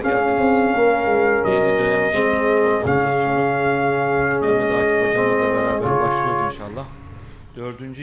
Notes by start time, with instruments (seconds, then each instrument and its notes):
0.00 trombone C#4, tuba C#4, horn G#4, trumpet F5
0.38 tuba C4
0.73 tuba A#3, horn A#4
1.05 tuba G#3
1.44 tuba F#3, trumpet D#5
2.12 tuba G#3, trombone C4, horn G#4
2.85 tuba C#3, trombone C#4, trumpet F5
4.41 tuba G#3, trumpet D#5
5.14 trombone C4
5.82 tuba C#3, trombone F4, trumpet C#5